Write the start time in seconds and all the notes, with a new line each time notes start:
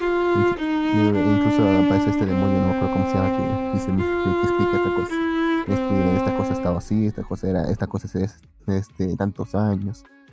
0.00 F4
0.57 D#4
1.13 D4
2.27 C4
3.97 F4
5.10 E4
5.67 C4